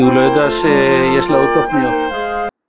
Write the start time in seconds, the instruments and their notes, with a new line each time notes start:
0.00 bassoon C4, clarinet E4, oboe C5, flute G5
0.22 bassoon A#3
0.39 bassoon A3, clarinet F4
0.45 flute A5
0.61 bassoon G3, oboe A#4
0.85 bassoon F3, oboe C5
1.05 oboe A4
1.26 bassoon A#3, oboe D5, flute G5
1.68 bassoon C4, clarinet D#4, oboe C5
1.88 bassoon A#3
2.10 bassoon G#3, clarinet G#4, flute F5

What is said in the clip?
הוא לא יודע שיש לה עוד תוכניות.